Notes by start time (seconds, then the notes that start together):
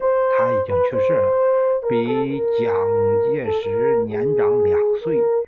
0.00 C5
0.68 B4
0.92 C5
1.82 A#4
2.06 A4
2.29 A#4
3.44 A4
3.62 A#4
4.10 G#4
5.01 A#4